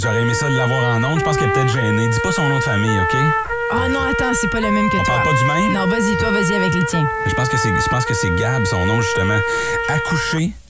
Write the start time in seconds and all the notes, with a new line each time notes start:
0.02 A#4
1.15 G4
1.74 A#4
2.86 A4
3.48 A#4
4.61 C5
5.75 A#4
6.92 A4
8.05 A#4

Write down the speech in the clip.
J'aurais aimé ça de l'avoir en ondes. Je pense qu'elle est peut-être gênée. Dis pas son nom de famille, OK? Ah non, attends, c'est pas le même que On toi. parle pas du même? Non, vas-y, toi, vas-y avec le tien. Je pense que c'est je pense que c'est Gab son nom justement. Accouché